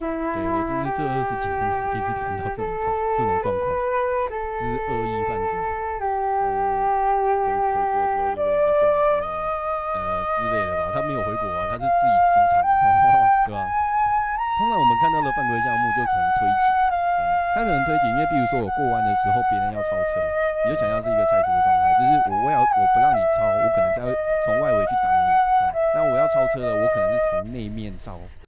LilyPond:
\new Staff \with { instrumentName = "flute" } { \time 4/4 \tempo 4 = 70 e'4 g'2 a'4 | b'4 a'2 g'4~ | g'4.~ g'16 d''4 dis''4~ dis''16~ | dis''4.~ dis''16 f''4 g''4 gis''16~ |
gis''8. ais''4 gis''4 fis''4 f''16~ | f''4.~ f''16 fis''4~ fis''16 dis''4~ | dis''8 e''8 fis''4 gis''8 fis''8 e''4 | dis''4 fis''4 e''4 dis''4 | }